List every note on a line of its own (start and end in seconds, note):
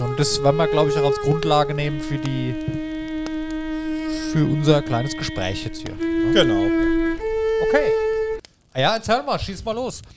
0.00 1.80 G#4
1.82 5.99 D#4
5.99 7.19 E4
7.19 8.39 A4